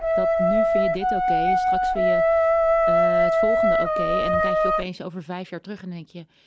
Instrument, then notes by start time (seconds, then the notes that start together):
flute
0.00 E5
0.99 F#5
1.94 E5
3.84 D#5